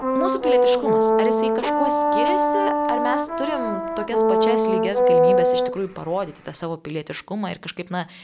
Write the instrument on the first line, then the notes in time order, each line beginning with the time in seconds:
trombone
0.00 C4
0.39 B3
0.80 A3
1.64 D4
3.28 E4
4.09 A3
4.91 B3